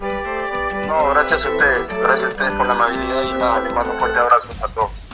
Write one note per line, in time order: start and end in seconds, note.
0.00 0.21 G3
0.00 1.42 G4
0.00 0.25 B4
0.00 0.95 D5
0.24 0.48 A3
0.24 0.47 C5
0.47 0.70 B3
0.47 0.71 D5
0.70 0.94 G3
0.70 0.93 B4
0.93 1.41 C4
0.93 1.17 C5
0.93 1.88 E5
1.20 1.42 B4
1.41 1.88 E3
1.41 1.64 C4
1.41 1.65 A4
1.64 1.87 B3
1.64 1.87 G4
1.87 2.35 F#3
1.87 2.34 A3
1.87 2.35 A4
1.87 2.35 D5
2.35 2.82 G3
2.35 2.83 D4
2.35 3.80 G4
2.35 2.83 B4
2.83 3.30 C3
2.83 4.24 C4
2.83 3.79 E5
3.30 3.51 C4
3.51 3.75 B3
3.79 4.25 A3
3.79 4.25 A4
3.79 4.25 F#5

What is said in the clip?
No, gracias a ustedes, gracias a ustedes por la amabilidad y nada, les mando un fuerte abrazo a todos.